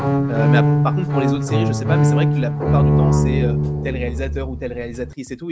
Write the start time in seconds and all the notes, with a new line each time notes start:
0.00 C#3
0.36 D3
1.11 C#3
1.49 A2
1.86 D3
2.63 D2